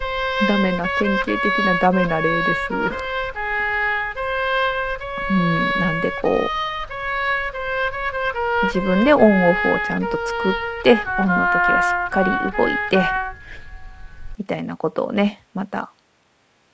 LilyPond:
\new Staff \with { instrumentName = "oboe" } { \time 4/4 \tempo 4 = 144 c''2 cis''8 c''8 cis''4~ | cis''8 c''8 cis''4. ais'8 c''4 | gis'2 c''2 | cis''2. dis''4~ |
dis''8 cis''4. c''4 cis''8 c''8 | ais'4 c''4 gis'2 | ais'2 gis'8 fis'8 f'4~ | f'4 fis'4 gis'4 fis'4 | }